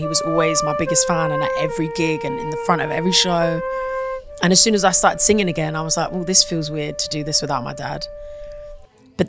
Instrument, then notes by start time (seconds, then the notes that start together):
flute
0.00 D5
0.85 C5
1.67 A#4
3.39 C5
4.21 D5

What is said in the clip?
he was always my biggest fan and at every gig and in the front of every show. And as soon as I started singing again, I was like, well, this feels weird to do this without my dad. But